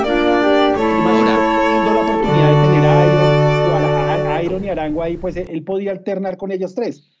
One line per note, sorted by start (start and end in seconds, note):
0.00 0.73 A#3
0.00 0.78 D4
0.00 0.76 D5
0.07 0.42 F4
0.42 0.78 G4
0.74 2.20 A3
0.74 2.24 E4
0.74 4.44 A4
0.74 2.22 C#5
2.24 4.47 D3
2.24 4.45 F#4
2.24 4.43 D5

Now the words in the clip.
Y más Ahora. teniendo la oportunidad de tener a Iron, o a, a- Iron y Arango ahí, pues él podía alternar con ellos tres.